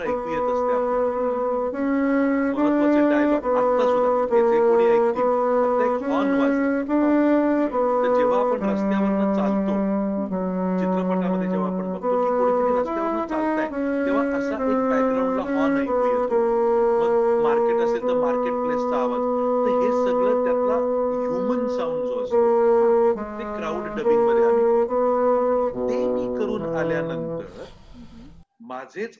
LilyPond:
\new Staff \with { instrumentName = "bassoon" } { \time 4/4 \tempo 4 = 70 b2 cis'4 d'4 | b4 ais4 b4 cis'4 | d'4 b4 g2 | fis2 b4 e'8 dis'8 |
cis'4 c'4 cis'8 b8 ais4~ | ais4 b2.~ | b2 ais4 gis4 | ais4 b4 b,4 e4 | }